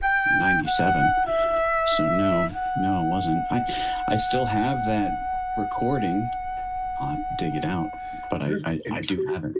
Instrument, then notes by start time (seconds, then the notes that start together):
flute
0.01 G5
0.64 F#5
1.26 E5
2.48 F#5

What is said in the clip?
ninety seven. So no, no, it wasn't. I I still have that recording I'll dig it out, but I, I, I, do have it.